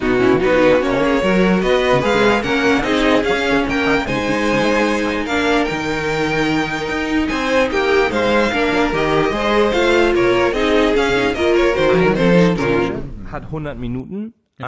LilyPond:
<<
  \new Staff \with { instrumentName = "violin" } { \time 4/4 \tempo 4 = 148 fis'4 b'4 cis''2 | dis''4 f''4 fis''4 dis''4 | f''4 g''4 gis''2~ | gis''4 f''4 g''2~ |
g''2 gis''4 g''4 | f''2 dis''2 | f''4 cis''4 dis''4 f''4 | dis''8 cis''8 c''8 ais'8 c''4 ais'4 | }
  \new Staff \with { instrumentName = "violin" } { \time 4/4 dis'8 e'8 fis'4. gis'8 ais'4 | b'2 ais'4 gis'4~ | gis'4 ais'4 c''2~ | c''4 ais'2.~ |
ais'2 c''4 g'4 | c''4 ais'2 c''4~ | c''4 ais'4 gis'2 | ais'2 a'4 f'4 | }
  \new Staff \with { instrumentName = "viola" } { \time 4/4 b8 cis'8 dis'4 cis'4 fis'4~ | fis'4 gis'4 cis'4 dis'4 | cis'2 dis'2~ | dis'4 d'4 dis'2~ |
dis'1~ | dis'4 d'4 g'4 gis'4 | f'2 dis'4 cis'8 dis'8 | f'4 fis'4 c'8 dis'8 cis'4 | }
  \new Staff \with { instrumentName = "cello" } { \time 4/4 b,4 b4 ais4 fis4 | b4 gis4 ais4 c'4 | cis'4 ais4 gis2~ | gis4 ais4 dis2~ |
dis4 dis'4 c'4 ais4 | gis4 ais4 dis4 gis4 | a4 ais4 c'4 cis'4 | ais4 dis8 f16 fis16 f4 ais,4 | }
>>